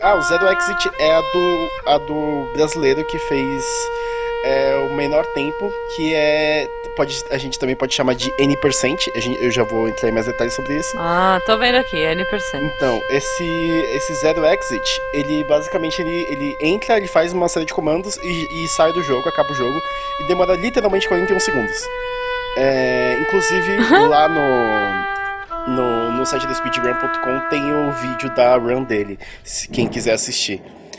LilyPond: \new Staff \with { instrumentName = "oboe" } { \time 4/4 \tempo 4 = 66 f'4 c''4 ais'2~ | ais'1~ | ais'4 c''2.~ | c''1~ |
c''1 | cis''2. a'4 | b'4 a'4. g'4. | e'1 | }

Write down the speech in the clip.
Ah, o Zero Exit é a do, a do brasileiro que fez é, o menor tempo, que é. Pode, a gente também pode chamar de N%. Gente, eu já vou entrar em mais detalhes sobre isso. Ah, tô vendo aqui, N%. Então, esse, esse Zero Exit, ele basicamente ele, ele entra, ele faz uma série de comandos e, e sai do jogo, acaba o jogo, e demora literalmente 41 segundos. É, inclusive, lá no, no, no site da speedrun.com tem o vídeo da run dele, se quem quiser assistir.